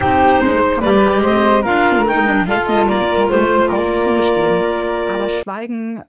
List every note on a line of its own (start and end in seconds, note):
0.00 0.41 C4
0.00 0.81 D#4
0.00 0.40 G4
0.00 0.80 C5
0.40 0.82 G#3
0.40 0.80 C5
0.80 1.24 G3
0.80 1.64 G4
0.80 1.21 B4
0.80 1.21 D5
1.22 1.65 C4
1.22 1.61 C5
1.22 1.64 D#5
1.61 2.07 D4
1.61 2.05 F4
1.61 2.44 A#4
1.61 2.05 F5
2.06 2.45 D#4
2.06 2.25 D#4
2.06 2.47 G5
2.25 2.46 D4
2.45 2.86 F4
2.45 5.43 F4
2.45 2.89 A4
2.45 2.66 F5
2.66 2.86 D#5
2.87 3.29 A#3
2.87 3.30 A#4
2.87 3.28 D5
3.28 3.73 A3
3.28 3.69 C5
3.28 3.68 C5
3.68 5.43 A#3
3.68 5.43 A#4
3.68 5.43 D5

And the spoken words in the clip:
ich finde, das kann man allen zuhörenden, helfenden Personen auch zugestehen. Aber Schweigen